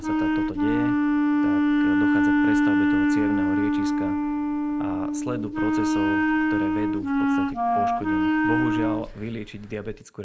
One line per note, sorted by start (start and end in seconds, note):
0.00 0.50 D#4
0.55 5.52 D4
5.52 7.01 D#4
7.01 7.51 C#4
7.52 8.01 A#3
8.01 9.01 D#4